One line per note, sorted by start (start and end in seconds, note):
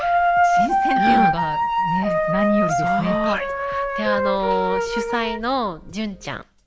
0.00 0.67 F5
0.68 1.35 G5
1.35 2.02 A#5
2.02 2.69 D#5
2.69 3.02 F5
3.03 3.36 D#5
3.38 4.04 C#5
4.04 4.38 C5
4.41 5.42 A#4